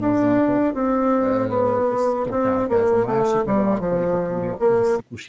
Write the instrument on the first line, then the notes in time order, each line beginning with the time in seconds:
bassoon
0.00 D4
0.74 C4
1.48 B3
2.30 C4
2.69 A#3
3.06 A3
3.46 G3
3.79 F3
4.59 A#3